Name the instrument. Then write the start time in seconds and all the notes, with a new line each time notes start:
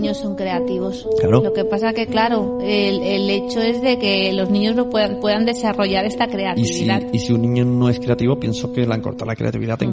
tuba
0.00 C#4
0.51 B3
1.03 A3
2.06 B3